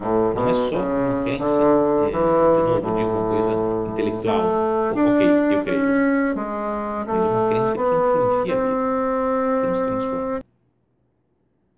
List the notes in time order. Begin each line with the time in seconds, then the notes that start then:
0.00 A2
0.34 B2
0.73 C#3
1.39 D3
2.12 E3
2.81 A2
4.25 A3
4.94 D4
5.65 C#4
6.35 G#3
7.06 A3
7.76 B3
8.47 C4